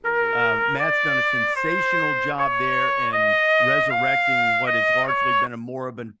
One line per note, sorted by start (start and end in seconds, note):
0.04 0.78 A#4
0.78 1.55 D5
1.55 2.33 C5
2.38 3.12 C#5
3.12 3.90 D#5
3.90 4.66 F5
4.66 5.05 D#5
5.07 5.46 C#5